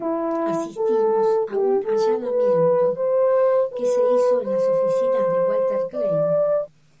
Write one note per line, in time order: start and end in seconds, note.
0.00 0.73 E4
0.75 1.49 A4
1.50 1.84 G4
1.84 2.21 A4
2.22 2.96 B4
2.96 3.70 C5
3.71 4.43 B4
4.43 5.91 C5
5.93 6.67 D5